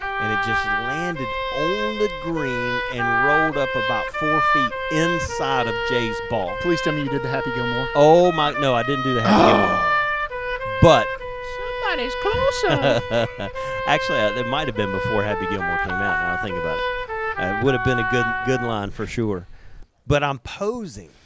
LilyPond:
\new Staff \with { instrumentName = "oboe" } { \time 4/4 \tempo 4 = 102 g'2 c''2 | b'4 g'4 c''4 d''4 | c''4 ais'2 c''4 | ais'2 dis''8 d''16 dis''4~ dis''16 |
d''4. b'8 c''4 b'4~ | b'2. c''4~ | c''4 b'4 a'8 g'8 fis'4 | b'4 a'8 g'8 fis'2 | }